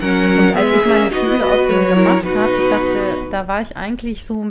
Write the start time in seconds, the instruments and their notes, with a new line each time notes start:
0.00 cello F#3, viola C#4, violin A#4 F#5
0.52 cello G#3, viola B3, violin G#4 E5
0.84 cello A#3, viola C#4
1.10 cello B3, viola D#4, violin F#4 D#5
1.25 viola E4
1.39 viola F#4, violin B4
1.69 cello F#3, violin C#5
1.94 viola E4, violin A#4
2.23 cello B2, viola D#4, violin F#4 B4